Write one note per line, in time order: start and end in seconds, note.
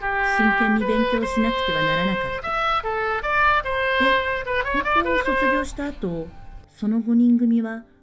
0.00 0.80 G4
0.80 1.20 B4
1.21 2.42 C5
2.42 2.82 E5
2.83 3.22 A4
3.22 3.63 D5
3.64 4.44 C5
4.45 4.64 B4
4.64 4.83 C#5
4.83 5.04 D5
5.04 5.24 B4
5.24 5.64 C5